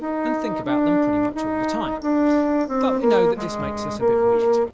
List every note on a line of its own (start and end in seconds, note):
0.00 0.65 D#4
0.65 1.32 D4
1.34 2.01 D#4
2.02 2.68 D4
2.68 3.01 C4
3.01 3.34 A#3
3.35 3.99 G#3
3.99 4.66 A#3